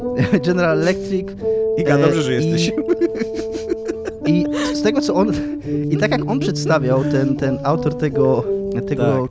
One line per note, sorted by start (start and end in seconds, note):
0.00 0.68 B3
0.68 1.39 G3
1.41 4.21 A3
4.21 5.62 D4
5.64 7.01 D3
7.01 7.37 D4
7.40 7.73 C#4
7.73 8.08 B3
8.12 8.43 A3
8.43 9.13 G3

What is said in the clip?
General Electric. Iga, dobrze, że jesteś. I z tego, co on... I tak jak on przedstawiał, ten, ten autor tego tego tak, tak.